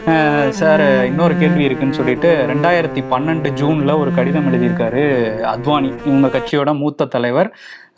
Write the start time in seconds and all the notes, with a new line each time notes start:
0.00 A3
0.54 G3
1.08 F3
1.63 D#3
2.16 D3
2.74 C3
3.76 F3
4.90 A#2
5.99 A#3